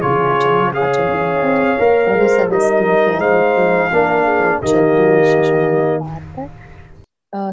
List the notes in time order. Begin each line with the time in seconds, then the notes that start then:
0.00 C#3 F4 G#4 C#5
0.74 G#4 C#5 F5
1.07 C#4
1.41 C4
1.79 A#3 A#4
2.11 G#3 C5
2.48 G3 D#4 A#4 D#5
3.17 G#3 C5 F5
3.91 A#3 D4 A#4
4.24 G#4
4.61 D#3 A#3 G4 D#5